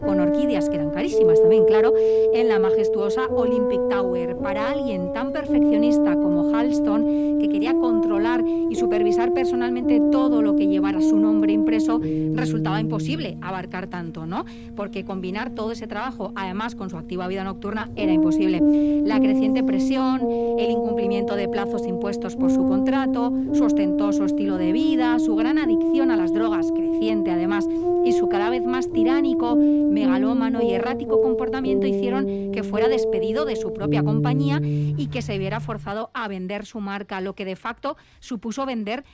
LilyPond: \new Staff \with { instrumentName = "tuba" } { \time 4/4 \tempo 4 = 55 d'4 a2 b4 | cis'4 d'2 e'4 | f'4 d'4 dis'4 dis4 | ais1~ |
ais8 dis'8 d'8 c'4 ais4.~ | ais8 c'4 d'4 dis'4 e'8~ | e'4. f'4 e'8 d'8 c'8 | ais8 a8 g4 a4 d4 | }